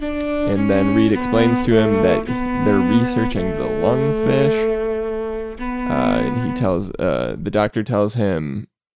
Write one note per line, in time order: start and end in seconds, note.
0.00 0.56 D4
0.56 1.11 C#4
1.13 1.69 B3
1.70 2.25 A3
2.26 3.35 B3
3.35 5.57 A3
5.58 6.69 B3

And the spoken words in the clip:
and then Reed explains to him that he, they're researching the lungfish. Uh, and he tells uh, the doctor tells him